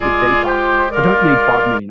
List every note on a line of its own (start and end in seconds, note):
0.00 1.80 G#3
0.00 0.90 F4
0.00 0.45 G#4
0.00 0.44 D5
0.45 0.91 G4
0.45 0.89 C5
0.89 1.80 F4
0.89 1.80 A#4
0.89 1.80 D5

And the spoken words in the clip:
bit deeper, I don't need five million.